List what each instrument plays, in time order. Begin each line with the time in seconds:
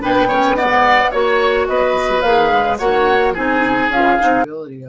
0.00 bassoon B3, clarinet D4, oboe B4, flute G5
0.28 clarinet C#4, oboe C#5
0.55 clarinet B3, oboe D5, flute F#5
1.11 bassoon A#3, clarinet F#4, flute C#5, oboe C#5
1.67 bassoon B3, oboe B4, flute D#5
2.21 bassoon A#3, clarinet G#4, flute F5
2.51 bassoon G#3
2.77 bassoon A#3, clarinet F#4, oboe C#5, flute F#5
3.33 bassoon C4, clarinet D#4, oboe G#4, flute G#5
3.89 bassoon C#4, clarinet F4, flute F5
4.19 bassoon C4, clarinet D#4